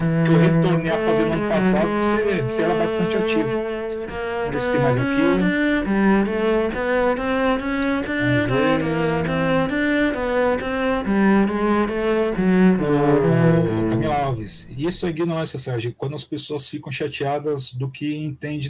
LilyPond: \new Staff \with { instrumentName = "cello" } { \time 4/4 \tempo 4 = 136 e2 a4 gis8 fis8 | gis4 a2.~ | a4~ a16 ais4 b4 cis'8.~ | cis'16 d'4 g4 a4 b8.~ |
b16 c'4 cis'4 d'4 c'8. | ais4 c'4 d'4 b4 | c'4 g4 gis4 a4 | fis4 d4 e4 a,4 | }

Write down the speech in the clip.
que eu retornei a fazer no ano passado, você, você era bastante ativo. Vamos ver se tem mais aqui. A ver. O Camila Alves, isso é ignorância, Sérgio, quando as pessoas ficam chateadas do que entende